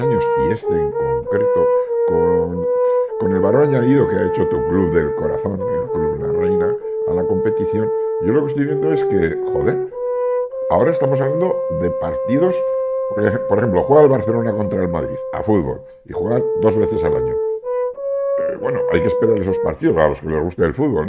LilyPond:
\new Staff \with { instrumentName = "horn" } { \time 4/4 \tempo 4 = 97 ais'4 gis'8 ais'8 b'4 ais'4 | b'4 a'2.~ | a'4 b'8 a'8 gis'4 a'4~ | a'2 g'4 fis'4 |
b'4 c''2.~ | c''1~ | c''2 a'2~ | a'8 b'8 cis''4 b'4. ais'8 | }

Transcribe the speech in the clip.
años, y este en concreto, con con el valor añadido que ha hecho tu club del corazón, el Club La Reina, a la competición, yo lo que estoy viendo es que, joder, ahora estamos hablando de partidos, porque, por ejemplo, juega el Barcelona contra el Madrid a fútbol y juegan dos veces al año. Eh, bueno, hay que esperar esos partidos a los que les guste el fútbol,